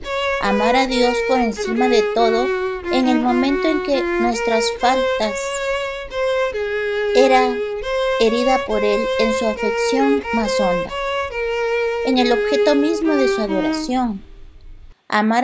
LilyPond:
\new Staff \with { instrumentName = "violin" } { \time 4/4 \tempo 4 = 138 cis''4 b'4 ais'4. gis'16 fis'16 | gis'4 fis'4. f'8 dis'8 f'8 | fis'4 f'4 ais'4 c''4 | cis''2 c''4 gis'4~ |
gis'2 c''4 cis''4 | c''2 ais'4 gis'8 ais'8 | c''4 cis''4 ais'2 | gis'2 g'4 dis'4 | }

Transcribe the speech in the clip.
amar a Dios por encima de todo en el momento en que nuestras faltas era herida por Él en su afección más honda, en el objeto mismo de su adoración, amar